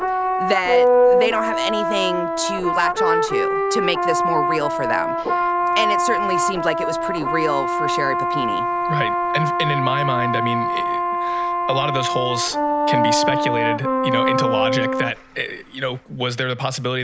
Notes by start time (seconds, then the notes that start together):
0.00 F#4
0.65 B3
1.30 E4
2.62 F4
2.95 A4
3.29 G4
3.94 F4
4.60 E4
5.28 F4
6.55 E4
7.23 F4
12.52 D4
13.81 C4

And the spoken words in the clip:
that they don't have anything to latch onto to make this more real for them. And it certainly seemed like it was pretty real for Sherri Papini. Right. And and in my mind, I mean, a lot of those holes can be speculated, you know, into logic that, eh, you know, was there the possibility